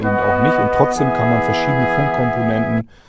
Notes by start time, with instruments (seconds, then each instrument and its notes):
0.00 clarinet B3, bassoon B3, oboe F#4, flute D#5
0.94 bassoon E3, oboe G#4, flute E5